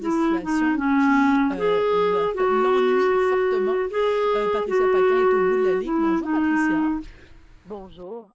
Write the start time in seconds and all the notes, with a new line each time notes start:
0.00 E4
0.42 D#4
0.77 C#4
1.57 G#4
2.34 F#4
3.90 G#4
4.67 F#4
5.83 E4
6.22 D#4